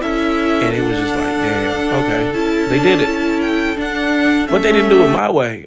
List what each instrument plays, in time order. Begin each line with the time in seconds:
0.00 cello C#4, viola E4, violin A4 E5
0.74 cello D4, viola D4, violin F#5
2.33 cello C#4, viola E4, violin A5
2.69 viola D4
3.06 viola E4
3.41 violin G5
3.76 viola D4, cello D4, violin F#5
4.46 cello A3, viola C#4, violin E5
4.83 violin G4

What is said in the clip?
And it was just like, damn, okay, they did it. But they didn't do it my way.